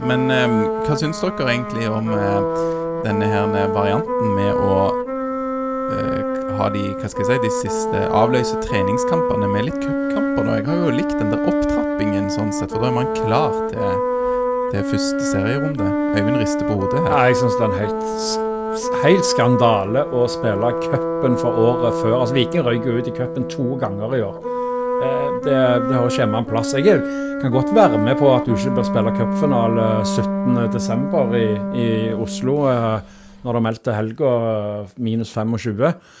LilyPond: \new Staff \with { instrumentName = "bassoon" } { \time 4/4 \tempo 4 = 59 a4 gis4 e4 a4 | b4 c'2 b8 a8~ | a8 b4 cis'4 d'4.~ | d'8 a4 b4 cis'4 d'8~ |
d'8 b4 a4 b4 e8~ | e1 | b4 c'4 cis'4 d'4 | g1 | }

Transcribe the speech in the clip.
Men um, hva syns dere egentlig om uh, denne her varianten med å uh, ha de hva skal jeg si, de siste avløse treningskampene med litt cupkamper? Jeg har jo likt den der opptrappingen, sånn sett, for da er man klar til, til første serierunde. Øyvind rister på hodet her. Ja, jeg syns det er en helt, helt skandale å spille cupen for året før. Altså, Viking røyk ut i cupen to ganger i år. Eh, Det, det ikke hjemme en plass. Jeg kan godt være med på at du ikke bør spille cupfinale 17.12. I, i Oslo, eh, når det er meldt til helga eh, minus 25.